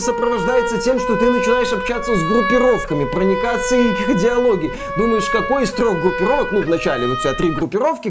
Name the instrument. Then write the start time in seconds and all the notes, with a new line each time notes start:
oboe
0.00 A#4
0.95 B4
1.92 C#5
2.88 B4
4.77 C#5
5.72 B4
6.66 D#5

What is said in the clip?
сопровождается тем, что ты начинаешь общаться с группировками, проникаться их идеологией. Думаешь, какой из трех группировок, ну, вначале у тебя три группировки